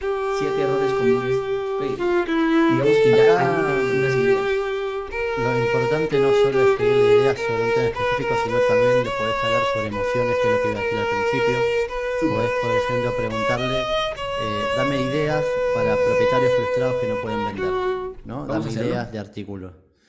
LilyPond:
\new Staff \with { instrumentName = "violin" } { \time 4/4 \tempo 4 = 106 g'2.~ g'8 f'8 | e'4 a'4 g'2~ | g'4 ais'4.~ ais'16 gis'8. g'8 | gis'4 ais'4 b'8 ais'8 b'4 |
cis''4. b'4. ais'4~ | ais'4 b'2~ b'8 cis''8 | dis''4 cis''2 b'4~ | b'2~ b'8 ais'8 fis'4 | }